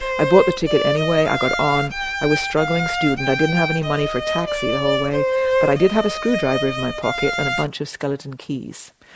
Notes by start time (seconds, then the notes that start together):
0.00 C5
0.66 D5
0.97 D#5
1.25 F5
1.90 G5
2.56 F5
3.16 G5
3.83 D#5
4.47 D5
5.12 C5
5.75 D#5
7.02 F5